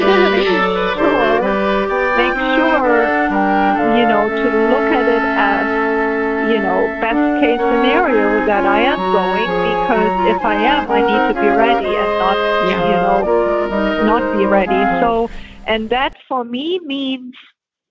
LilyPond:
<<
  \new Staff \with { instrumentName = "flute" } { \time 4/4 \tempo 4 = 127 d''1 | g''2 fis''4 g''4 | f''4 e''2.~ | e''2. fis''4~ |
fis''4 gis''2 ais''4 | gis''4 ais''4 gis''4 fis''4 | f''4 dis''2 f''4 | d''4 dis''4 c''4 f''4 | }
  \new Staff \with { instrumentName = "oboe" } { \time 4/4 b'4 a'8 b'8 c''4 b'4 | d''4 c''4 a'4 ais'4 | a'1~ | a'1 |
cis''4 gis'4 cis''2~ | cis''2 c''4 ais'4 | gis'8 ais'8 c''2. | ais'2. gis'4 | }
  \new Staff \with { instrumentName = "clarinet" } { \time 4/4 g'4 a'4 g'8 fis'8 g'4~ | g'8 f'8 dis'4 d'2~ | d'4 cis'2.~ | cis'2. d'4 |
cis'4 dis'4 f'4 fis'4 | gis'4 fis'8 f'8 dis'4 cis'8 dis'8 | f'8 g'8 gis'2. | f'4 dis'2 c'4 | }
  \new Staff \with { instrumentName = "bassoon" } { \time 4/4 g4 fis4 d4 g4 | b4 c'4 d'4 g4 | d4 a2.~ | a2. d'4 |
ais4 c'4 cis'4 fis4 | f4 fis4 gis4 ais8 c'8 | cis'4 gis2 f4 | ais8 gis8 g8 dis8 gis8 g8 gis8 f8 | }
>>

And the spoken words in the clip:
make sure make sure you know to look at it as you know best case scenario that i am going because if i am i need to be ready and not yeah. you know not be ready so and that for me means